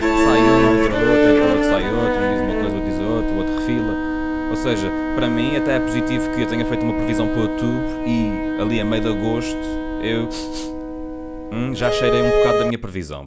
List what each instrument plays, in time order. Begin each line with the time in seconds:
0.00 cello A3, viola E4, violin C#5 A5
0.90 viola D4, cello D4, violin A4 F#5
1.39 cello C4
1.58 cello D4
1.81 cello B3, viola D#4, violin B4
2.49 cello A3
2.70 cello B3
11.81 viola G#4, violin D#5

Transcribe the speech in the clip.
sai um, entra outro, entra outro, sai outro, um diz uma coisa, outro diz outro, outro refila. Ou seja, para mim até é positivo que eu tenha feito uma previsão para outubro e ali a meio de agosto eu hum, já cheirei um bocado da minha previsão.